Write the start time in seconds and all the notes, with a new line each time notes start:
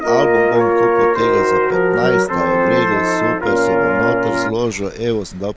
0.00 A#3 F4 A#4 D#5
0.58 C#5
1.15 D#3 F#4 C5
1.71 F3 A#4
2.00 F#3
2.28 F3 C4 A4 C5
2.85 D#4
3.41 A#2 C#4 F4 A#4